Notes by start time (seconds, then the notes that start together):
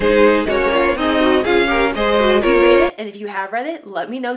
0.00 G#3 D#4 G#4 C5
0.47 A#3 C#4 F#4 C#5
0.72 F4
0.95 C4 D#4 G#4 D#5
1.20 F#4
1.42 C#4 F4 G#4 F5
1.67 G4 A#4
1.94 G#3 G#4 C5 D#5
2.19 F#4
2.40 A#3 F4 A#4 C#5